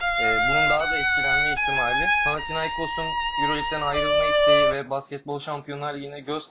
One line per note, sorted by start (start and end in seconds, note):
0.00 0.79 F5
0.79 1.56 F#5
1.56 2.35 G#5
2.36 3.93 A#5
3.93 4.72 D5